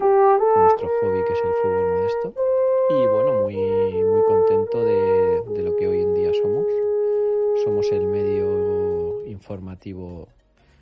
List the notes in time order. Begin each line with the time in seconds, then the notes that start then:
0.00 G4
0.38 A4
0.77 A#4
2.36 C5
3.53 A#4
3.91 A4
4.66 A#4
5.46 G#4